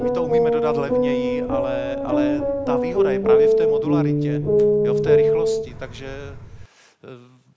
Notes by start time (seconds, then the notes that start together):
0.00 B3
0.28 A#3
0.88 B3
1.49 C#4
2.08 D4
2.38 C#4
2.65 B3
2.94 G3
3.24 A3
3.83 D3
4.45 G#3
5.05 A3